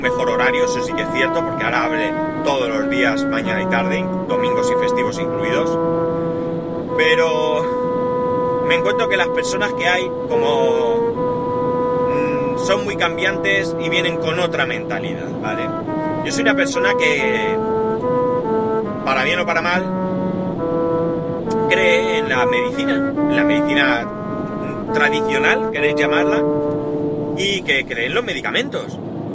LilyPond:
\new Staff \with { instrumentName = "bassoon" } { \time 4/4 \tempo 4 = 70 b4 e'4 dis'4 cis'4 | fis4 b4 e2 | b1 | ais4 b2 e4~ |
e2 e'8 dis'8 cis'8 b8 | a4 b8 a8 gis4 fis4 | e4 a4 b8 cis'8 d'4 | gis4 a4 d2 | }